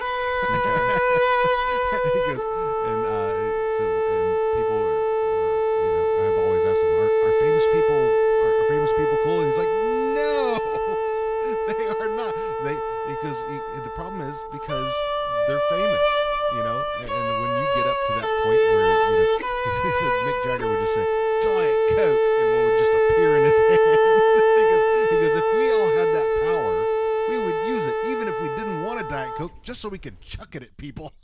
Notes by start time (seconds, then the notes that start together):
0.00 B4
2.35 A4
14.68 D5
17.07 C#5
18.22 A4
19.41 B4
20.60 A4